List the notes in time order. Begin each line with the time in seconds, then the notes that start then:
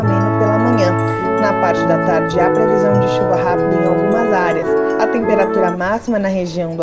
0.00 A2 C#4 E4 A4
1.18 F#3 A3 C#4
1.73 E3
2.29 D#3 B3 F#4
2.90 B2 D#4
3.49 E3 E4 G#4
4.05 F#3
4.62 A3 C#4 F#4
5.20 F#3 A3 G#4
5.49 A4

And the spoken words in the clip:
ameno pela manhã. Na parte da tarde, há previsão de chuva rápida em algumas áreas. A temperatura máxima na região do